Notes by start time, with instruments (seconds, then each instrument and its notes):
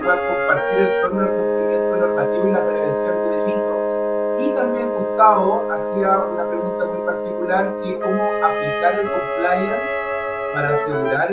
0.00 tuba C#4, trombone G#4, horn C#5, trumpet F5
0.55 tuba A#3, trombone A#4, trumpet G5
1.07 tuba G#3, trombone D#4, horn C5, trumpet G#5
8.00 trombone G#4, trumpet D#5
9.03 tuba C#4, horn C#5, trumpet E5
10.64 tuba A3, trombone A4
10.90 trombone E4, trumpet F#5
11.04 trumpet G5